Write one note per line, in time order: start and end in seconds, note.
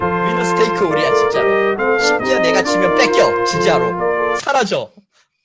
0.00 0.86 F3
0.00 1.32 F4
0.00 0.87 A4
0.00 0.86 C5
0.88 1.08 A#3
0.88 1.79 A#4
0.88 1.32 D5
1.08 1.30 A3
1.32 1.77 G3
1.32 1.77 G4
1.32 1.76 D#5
1.77 1.98 A3
1.77 1.99 C4
1.77 2.22 A4
1.77 2.19 F5
1.98 2.20 B3
1.98 2.21 D4
2.19 2.62 C4
2.19 2.65 D#4
2.19 2.44 G4
2.19 2.63 D#5
2.44 2.66 A4
2.62 2.84 D4
2.62 4.40 F4
2.62 3.52 A#4
2.62 3.07 D5
2.87 3.08 D#4
3.07 3.52 F4
3.07 3.95 C5
3.52 3.97 F3
3.52 3.94 A4
3.94 4.40 A#3
3.94 4.16 A#4
3.94 4.40 D5
4.17 4.39 A4